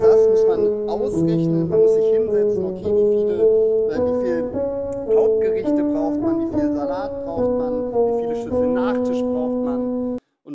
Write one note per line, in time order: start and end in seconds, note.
0.00 0.55 A3
0.55 1.12 G#3
1.12 1.69 E3
1.70 2.26 A3
2.26 2.54 G#3
2.54 2.83 F#3
2.83 3.37 G#3
3.37 3.93 A3
3.95 4.51 B3
4.53 5.06 C#4
5.06 5.63 A3
5.64 6.20 D4
6.22 6.50 E4
6.52 6.78 D4
6.78 7.35 C#4
7.36 7.92 B3
7.92 8.49 A#3
8.50 10.18 B3